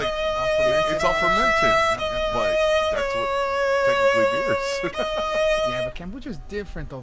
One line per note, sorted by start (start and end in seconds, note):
0.00 0.98 D#5
0.99 1.97 E5
1.98 2.96 D#5
2.96 4.92 C#5
4.93 5.92 D#5